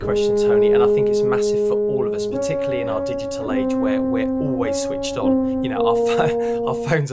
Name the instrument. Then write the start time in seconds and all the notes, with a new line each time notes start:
tuba
0.02 G#3
2.31 C#4
3.48 C4
4.62 C#4
5.22 C4
5.74 A#3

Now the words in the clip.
question, Tony, and I think it's massive for all of us, particularly in our digital age where we're always switched on. You know, our our phones